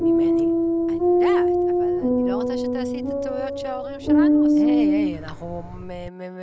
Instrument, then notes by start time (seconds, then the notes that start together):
tuba
0.00 E4
0.99 F4
2.01 B3
3.03 C#4
4.06 D4